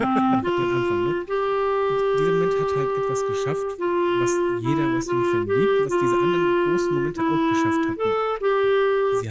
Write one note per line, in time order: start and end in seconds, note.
0.00 0.42 C4
0.42 1.26 F4
1.27 3.78 G4
3.78 4.61 F4
4.61 5.03 E4
5.05 5.46 F4
5.46 5.87 G4
5.87 7.13 F4
7.14 7.96 E4
7.96 8.38 A4
8.40 9.24 G4